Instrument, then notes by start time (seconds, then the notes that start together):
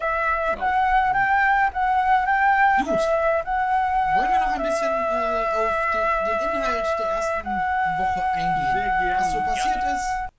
flute
0.00 E5
0.58 F#5
1.13 G5
1.73 F#5
2.26 G5
2.86 E5
3.44 F#5
4.57 E5
7.43 F#5